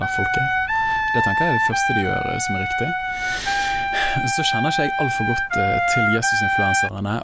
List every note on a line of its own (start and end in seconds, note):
0.00 0.67 F#5
0.67 1.71 A5
1.71 2.03 G5
2.03 3.41 F#5
3.45 5.50 G5
5.50 6.18 F5
6.21 6.89 G5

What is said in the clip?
der folk er. Det tenker jeg er det første de gjør eh, som er riktig. Så kjenner ikke jeg altfor godt eh, til Jesus-influenserne